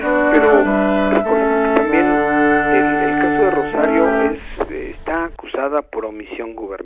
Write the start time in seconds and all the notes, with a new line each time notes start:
0.00 B3 D4 F#4 D5
0.31 A3
0.63 G3 B4 E5
1.23 A3 C#4 A4
1.86 D3 D4 F#5
3.71 A3 C#4 E5
4.02 G4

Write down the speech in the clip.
pero recordemos que también el, el caso de Rosario es está acusada por omisión